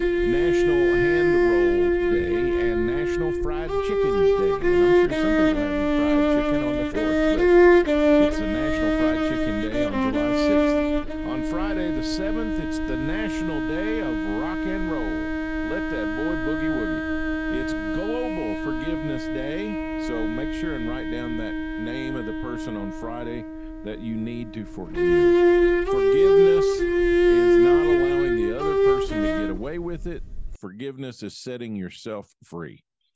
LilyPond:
\new Staff \with { instrumentName = "viola" } { \time 4/4 \tempo 4 = 65 f'1 | g'4 f'8 dis'8 d'4. dis'8 | f'8 d'8 dis'4. d'16 c'16 d'4 | dis'1~ |
dis'1~ | dis'1~ | dis'2. f'4 | g'4 f'2 g'8 dis'8 | }